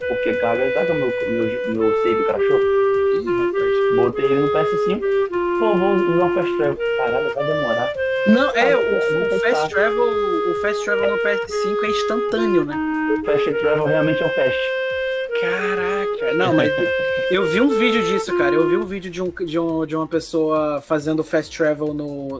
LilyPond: \new Staff \with { instrumentName = "clarinet" } { \time 4/4 \tempo 4 = 102 b'2. a'4 | g'4. f'8 g'4 gis'4~ | gis'8 g'8 f'2~ f'8 ais'8~ | ais'8 d''4 c''4 ais'4.~ |
ais'8 gis'2 ais'4 gis'8~ | gis'4 f'8 dis'4 gis'8 ais'8 c''8~ | c''2 ais'8 gis'4 ais'8 | c''4. ais'8 a'4 f'4 | }